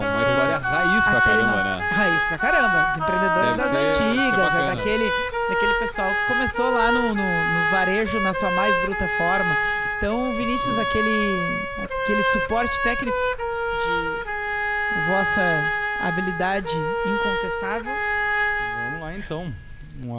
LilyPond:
\new Staff \with { instrumentName = "oboe" } { \time 4/4 \tempo 4 = 101 cis'4 fis'2 gis'4 | fis'4 dis'4 cis'4 fis'4 | b'4 ais'4 gis'4 ais'4 | gis'4. cis''8 c''4 gis'4~ |
gis'4 cis''2. | c''4 cis''4 b'8 ais'4. | gis'1 | ais'2 gis'2 | }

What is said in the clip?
uma história raiz pra caramba, nosso, né? Raiz pra caramba. Os empreendedores deve das ser, antigas, é daquele, daquele pessoal que começou lá no, no, no, varejo na sua mais bruta forma. Então, Vinícius, aquele, aquele suporte técnico de vossa habilidade incontestável. Vamos lá então. Um